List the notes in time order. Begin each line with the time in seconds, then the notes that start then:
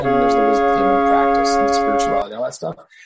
0.00 C#4 G#4 C#5 F5